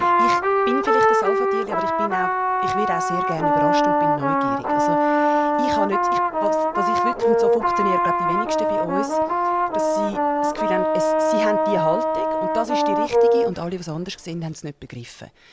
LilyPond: \new Staff \with { instrumentName = "trombone" } { \time 4/4 \tempo 4 = 142 f'4 g'4 a'4 g'4 | e'4 fis'2. | d'2 cis'4 d'4~ | d'2 f'4 dis'4 |
f'4 ais4 f'2 | dis'4 cis'8 dis'8 f'4 dis'4 | d'4 dis'2.~ | dis'2 d'4 ais4 | }